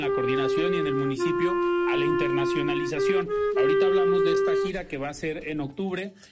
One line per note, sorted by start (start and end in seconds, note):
0.00 1.16 G4
1.16 2.93 F4
2.94 3.23 G4
3.26 3.53 G#4
3.53 4.71 G4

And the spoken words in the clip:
la coordinación y en el municipio a la internacionalización. Ahorita hablamos de esta gira que va a ser en octubre,